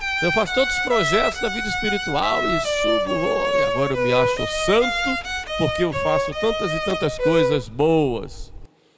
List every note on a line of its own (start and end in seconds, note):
0.00 0.43 G5
0.46 0.90 F#5
0.90 1.33 E5
1.34 2.21 F#5
2.23 2.64 E5
2.64 3.07 D5
3.07 3.93 C#5
3.93 4.36 B4
4.36 4.80 D#5
4.80 5.23 F5
5.23 5.45 F#5
5.46 5.90 D#5
5.92 6.31 C#5
6.31 7.18 D#5
7.18 7.62 B4